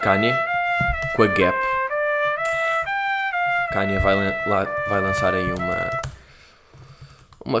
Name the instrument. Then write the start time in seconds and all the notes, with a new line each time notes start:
trumpet
0.00 E5
0.46 F5
0.93 E5
1.18 D5
1.41 C5
1.89 D5
2.37 E5
2.85 G5
3.32 F5
3.67 E5
4.64 D5
5.58 E5